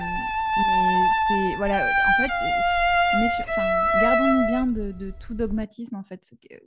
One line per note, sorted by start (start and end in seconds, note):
0.00 1.72 A5
1.72 2.28 G5
2.28 3.44 F5
3.47 4.63 E5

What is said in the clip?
Mais c'est, voilà, en fait, enfin, gardons-nous bien de, de tout dogmatisme, en fait,